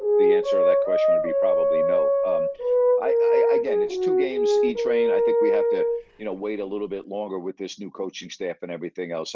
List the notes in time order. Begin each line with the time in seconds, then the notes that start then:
0.00 G#4
0.42 C#5
0.85 D#5
1.24 C#5
2.59 B4
3.02 A#4
3.66 G#4
3.89 F#4
4.29 G#4
4.75 A#4